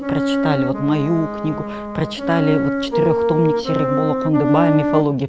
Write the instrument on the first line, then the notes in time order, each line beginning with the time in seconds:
bassoon
0.00 C#4
0.72 G#3
2.16 C#4
2.90 A#3
3.63 C4
4.31 D4